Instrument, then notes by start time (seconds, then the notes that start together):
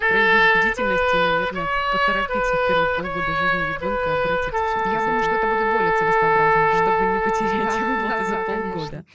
oboe
0.00 A4
0.77 B4
1.54 C#5
2.28 B4
3.03 C#5
3.80 B4
4.52 A4